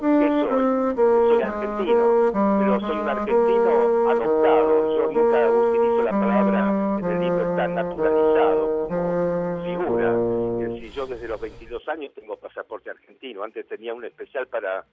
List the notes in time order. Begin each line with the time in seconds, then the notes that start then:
0.00 D4
0.48 C4
0.95 A#3
1.41 G#3
1.85 A#3
2.33 G3
2.80 G#3
3.28 A#3
4.22 D#3
5.13 A#3
6.09 G3
7.01 F3
7.96 D#3
8.88 F3
9.84 A#2